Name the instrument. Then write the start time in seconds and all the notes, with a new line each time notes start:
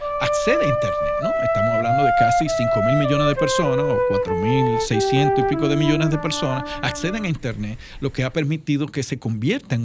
flute
0.00 D5
1.21 E5
1.82 F5
2.45 E5
3.03 D5
3.36 C5
3.63 B4
4.26 A4
4.91 G4
5.52 E4
6.11 D4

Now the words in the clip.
accede a Internet, ¿no? Estamos hablando de casi 5 mil millones de personas o 4 mil 600 y pico de millones de personas acceden a Internet, lo que ha permitido que se convierta en